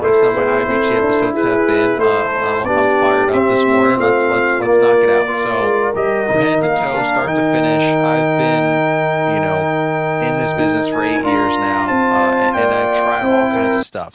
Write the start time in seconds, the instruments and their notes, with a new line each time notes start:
0.00 tuba A3, trombone E4, horn A4, trumpet C5
0.33 tuba B3, horn G#4
0.67 tuba C4, horn A4
1.00 tuba D4
1.33 tuba E4, horn G#4, trumpet B4
1.97 tuba A3, horn A4, trumpet C5
2.63 tuba B3, trombone D4, horn G4, trumpet D5
3.31 trombone C4, tuba C4, trumpet E5
3.95 tuba A3, horn F4, trumpet F5
4.61 trombone A#3, tuba A#3, trumpet D5
5.27 trombone F4, horn A#4
5.60 tuba G#3
5.95 tuba G3, trombone G4, trumpet D#5
6.27 tuba D#3, trombone D#4
6.60 tuba A#3, trumpet F5
6.94 trombone D4
7.24 tuba D#3, trombone D#4, trumpet G5
10.56 tuba D#4
10.90 trumpet G#5
11.23 tuba D4, trombone F4, trumpet A#5
11.87 tuba C4, horn C5, trumpet A5
12.52 tuba A#3, horn D5, trumpet G5
13.20 tuba C4, trombone E4, horn C5
13.52 horn A#4